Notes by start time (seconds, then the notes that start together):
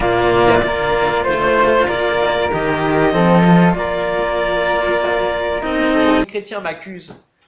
0.00 A#2 A#3 F4 D5
0.62 A#3 F4 A#4
1.23 A3 C5
1.87 A#3 A#4 D5
2.51 D#3 G4 D#5
3.11 F3 C4 A4
3.44 F4
3.74 A#3 A#4 D5
5.61 C4 D#4 D#5
5.93 A4